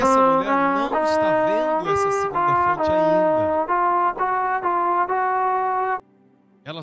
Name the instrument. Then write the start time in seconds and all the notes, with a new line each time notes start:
trombone
0.00 C4
0.45 C#4
0.93 D#4
1.84 G4
2.33 F4
2.77 D#4
3.68 F4
4.19 F#4
4.62 F4
5.08 F#4